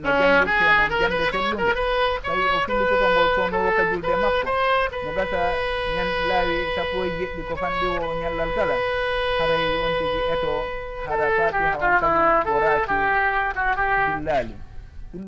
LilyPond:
\new Staff \with { instrumentName = "oboe" } { \time 4/4 \tempo 4 = 135 cis'4 gis'4 ais'8 b'8 cis''8 ais'8 | b'4 cis''4 b'2 | a'4 b'4 c''4 b'4~ | b'1~ |
b'4 cis''4 b'2~ | b'1~ | b'4 a'4 g'8 f'8 e'4 | a'4 g'4. fis'8 g'4 | }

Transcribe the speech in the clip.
no janngirte noon jande sellunde ɓayi o fillitoto ngol sownowo ka julde makko. No gasa ñan laawi sappo e jeɗɗi ko fanɗiwo ñallal kala. haray yon tigui eto hara fatiha on kañum ɓoraki dillali. Ɗum